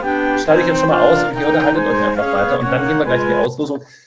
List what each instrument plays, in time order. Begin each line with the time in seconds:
0.00 cello B3, clarinet D4 G5, flute G4
0.45 cello C4, clarinet D#4 G#5, flute C5
0.69 clarinet G5
0.87 cello D4, clarinet F4 F5
1.14 flute A#4
1.33 clarinet D#4 G5, cello D#4
1.74 cello G#3, flute C5, clarinet G#5
2.15 cello C#4, clarinet G#4 F5, flute C#5
2.38 cello B3
2.61 cello A#3, clarinet C#4 F#5
2.81 clarinet D#4
3.04 cello G#3, clarinet F4 G#5, flute B4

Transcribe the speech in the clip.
schneide ich jetzt schon mal aus und ihr unterhaltet euch einfach weiter. Und dann gehen wir gleich in die Auslosung